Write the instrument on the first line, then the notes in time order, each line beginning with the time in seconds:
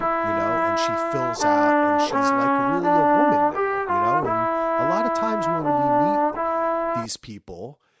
trombone
0.00 E4
1.39 D4
2.12 C#4
2.82 D4
3.55 G4
3.88 F4
4.24 E4
5.63 D4
6.35 E4